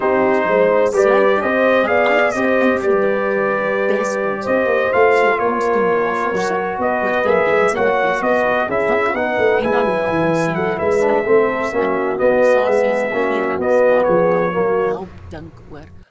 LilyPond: <<
  \new Staff \with { instrumentName = "trumpet" } { \time 4/4 \tempo 4 = 128 c''2 d''4 dis''4 | f''4 dis''4 d''2~ | d''4. dis''4 f''4 cis''8~ | cis''2~ cis''8 dis''4 e''8~ |
e''8 fis''4 dis''4 e''4 fis''8~ | fis''8 gis''2 fis''8 e''4~ | e''2 dis''4 e''4~ | e''4 dis''4 cis''2 | }
  \new Staff \with { instrumentName = "horn" } { \time 4/4 g'4 c''4 b'4 c''4 | d''4 c''4 b'2~ | b'4. c''2 ais'8~ | ais'2~ ais'8 b'4.~ |
b'8 cis''4 b'4 gis'4 b'8~ | b'2~ b'8 a'8 b'4 | a'4 fis'2 gis'4 | fis'2 gis'4 fis'4 | }
  \new Staff \with { instrumentName = "trombone" } { \time 4/4 dis'2 g'2 | gis'4 g'2.~ | g'2~ g'8 f'4.~ | f'4. fis'2 gis'8~ |
gis'8 fis'2 e'4 dis'8~ | dis'8 e'2. d'8 | c'4 cis'4 b2 | cis'4 b2 ais4 | }
  \new Staff \with { instrumentName = "tuba" } { \time 4/4 c'4 gis4 g4 c'4 | b4 c'4 g2~ | g4. c'8 ais8 a4 ais8~ | ais4. fis4 b4 ais8 |
gis8 ais4 b4 cis'4 b8 | a8 gis8 fis8 e4 fis8 gis4 | a4 ais4 b4 gis4 | ais4 b4 f4 fis4 | }
>>